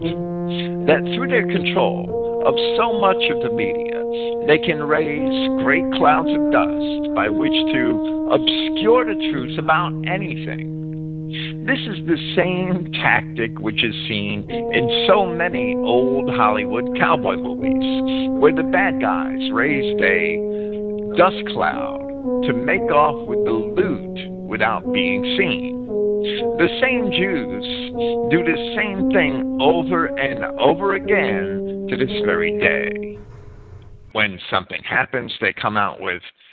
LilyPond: \new Staff \with { instrumentName = "tuba" } { \time 4/4 \tempo 4 = 58 f2 ais2~ | ais4 c'4 d'4 dis'4~ | dis'4 dis2.~ | dis2 ais4 b4~ |
b4 c'2 gis4~ | gis4 cis'8 b8 ais8 gis8 fis4 | b4 gis8 ais8 b4 ais4 | c'4 cis'4 g4 gis4 | }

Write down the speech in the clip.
that through their control of so much of the media, they can raise great clouds of dust by which to obscure the truth about anything. This is the same tactic which is seen in so many old Hollywood cowboy movies, where the bad guys raised a dust cloud to make off with the loot without being seen. The same Jews do the same thing over and over again to this very day. When something happens, they come out with